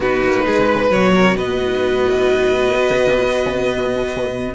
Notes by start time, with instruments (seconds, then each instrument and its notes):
0.00 cello B3, viola D#4, violin F#4 B4
0.23 cello A#3
0.46 cello G#3, violin G#4
0.65 violin B4
0.90 cello F#3, viola F#4, violin C#5
1.14 violin A#4
1.35 cello B3, violin B4 D#5